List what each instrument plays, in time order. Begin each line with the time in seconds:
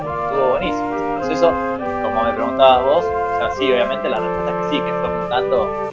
0.00 tuba A#3, trombone F4, flute D5
0.06 flute F5
0.32 trombone D#4
0.61 tuba D4, trombone F4, flute A#4
0.90 trombone G4
1.18 tuba C4, trombone G#4, flute C5
1.77 tuba B3, trombone G4, flute D5 G5
2.36 tuba C4, flute C5 E5
2.68 tuba B3
2.95 tuba A3, trombone F4, flute F5
3.55 tuba G3, trombone G4, flute E5
4.14 tuba F3, trombone A4, flute D5
5.30 tuba G3, trombone G4, flute B4
5.64 flute A4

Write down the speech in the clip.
Estuvo buenísimo ese proceso. Y como me preguntabas vos, o sea, sí, obviamente la respuesta es que sí, que fue mutando